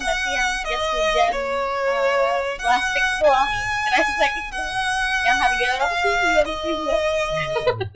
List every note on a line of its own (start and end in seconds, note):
0.00 0.64 F#5
0.64 1.28 D#5
1.32 2.58 C#5
2.58 3.23 F#5
3.23 4.51 G#5
4.51 5.79 F#5
5.79 6.44 F5
6.45 7.74 D#5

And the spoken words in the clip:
gak sih yang jas hujan eh, plastik itu loh, Iya. kresek itu. Gitu. Yang harga berapa sih? 15 ribuan. Ini seribu.